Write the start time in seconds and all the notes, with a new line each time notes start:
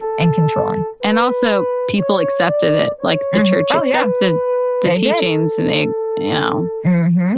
0.00 A4
1.00 B4
1.96 C#5
2.46 D5
2.99 C#5
3.93 B4
4.92 A4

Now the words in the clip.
and controlling. And also, people accepted it. Like the Mhm. church Oh, yeah. accepted the They did. teachings, and they, you know, Mm-hmm.